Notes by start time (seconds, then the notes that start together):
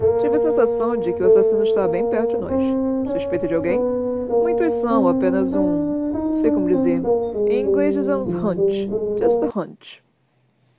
0.00 A#3
1.21 A3
1.82 A#3
2.48 C4
3.05 C#4
3.67 B3
4.29 A#3
4.89 C4
5.51 D4
6.13 D#4
6.43 D4
6.72 C4
7.04 A#3
7.33 G#3
7.64 G3
8.26 F3
8.57 G3
8.90 G#3
9.21 A#3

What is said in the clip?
Tive a sensação de que o assassino estava bem perto de nós. Suspeita de alguém? Uma intuição, apenas um. Não sei como dizer. Em inglês dizemos hunch. Just a hunch.